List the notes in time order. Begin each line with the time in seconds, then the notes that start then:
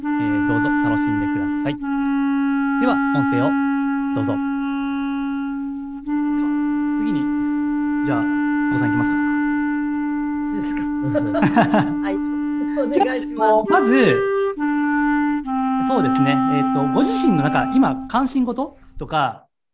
0.00 D4
1.78 C#4
6.03 D4
13.65 G4
14.56 D4
15.43 C4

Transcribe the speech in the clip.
えーどうぞ楽しんでください。では、音声をどうぞ。では、次に、じゃあ、お子さんいきますか。私ですか。はい。お願いしままず、そうですね、えっ、と、ご自身の中、今、関心事とか、